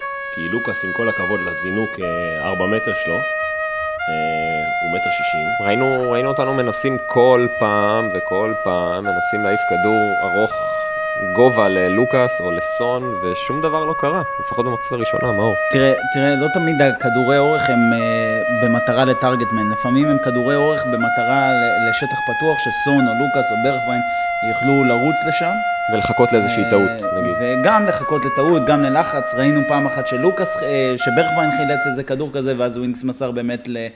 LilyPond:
\new Staff \with { instrumentName = "trumpet" } { \time 4/4 \tempo 4 = 60 cis''2 dis''2 | f''2 dis''2~ | dis''4 f''4. dis''4.~ | dis''4 cis''2 dis''4 |
fis''4 f''4 dis''4 cis''4 | dis''4 f''4 gis''4 f''4~ | f''2. dis''4 | cis''8 dis''2~ dis''8 f''4 | }